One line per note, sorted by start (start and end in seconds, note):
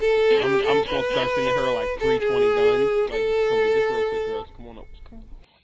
0.00 0.42 A4
0.42 0.63 G4
0.63 0.86 A4
0.86 1.97 B4
1.99 2.19 A4
2.19 3.08 G#4
3.11 4.44 A4